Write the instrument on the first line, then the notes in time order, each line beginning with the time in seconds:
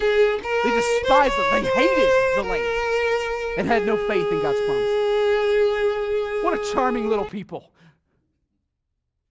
violin
0.00 G#4
0.43 A#4
1.03 C5
1.25 C#5
1.62 C5
2.42 A#4
3.67 G#4